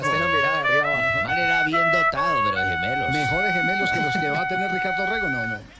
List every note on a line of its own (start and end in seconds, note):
0.01 0.63 C#5
0.63 0.84 D5
0.84 1.26 E5
1.27 1.70 F#5
1.72 2.14 E5
2.15 2.55 C#5
2.55 5.61 F#5